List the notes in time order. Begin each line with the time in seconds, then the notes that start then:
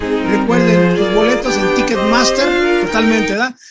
0.00 G#3 C4 D#4 G#4
0.23 G3 A#4
0.49 F3 F4 G#4 C5
0.96 A#3 D5
1.43 B3 D4 G4 G5
1.91 C4 G4 C5 D#5
2.37 D4 F4 F5
2.61 A#4
2.87 D#4 G5